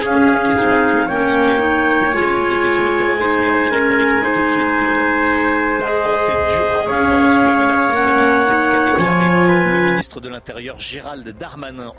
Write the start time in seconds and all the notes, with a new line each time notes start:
0.00 C#4 G#4 F5
0.54 C4 D#4
1.05 A#3 C#4 C#5 G5
1.58 D#4
2.12 G#3 F4 G#5
3.19 D#4 C5
3.71 C#4 A#4
4.21 D#4 C5
5.82 G#4 D#5
6.86 C#4 C#5 F5
7.89 A#3 F#5
7.95 C#4
8.46 D#4
8.97 F3 F4 G#5
9.48 B4